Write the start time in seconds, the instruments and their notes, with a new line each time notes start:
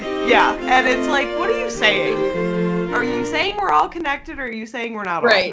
0.00 cello C4, viola D#4, violin G4 D#5
0.55 cello A3, viola C4, violin F4 F5
0.87 violin D#5
1.16 cello A#3, viola A#3, violin D5
1.74 cello D#3, violin G4 C5
2.04 viola A3
2.18 viola G3
2.32 cello F3, viola A3, violin F4
2.86 cello A#2, viola D4, violin A#4